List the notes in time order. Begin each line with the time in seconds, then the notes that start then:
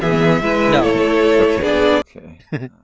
0.00 E3 B3 G#4 E5
0.41 G#3 E4 B4
0.79 A3 A4 C#5
1.62 B3 D4 G#4 D5